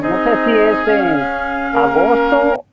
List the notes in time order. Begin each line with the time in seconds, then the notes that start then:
0.00 C4 D#4 G#4 D#5
0.85 C#4 F5
1.72 A#3 A#4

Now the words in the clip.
no sé si es en agosto.